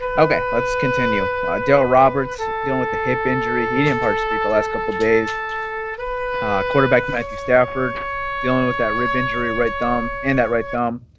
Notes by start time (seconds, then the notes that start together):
0.00 B4
2.38 A4
5.98 B4
7.18 C#5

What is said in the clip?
okay, let's continue. Uh, Dale Roberts dealing with the hip injury. He didn't participate the last couple days. Uh, quarterback Matthew Stafford dealing with that rib injury, right thumb, and that right thumb.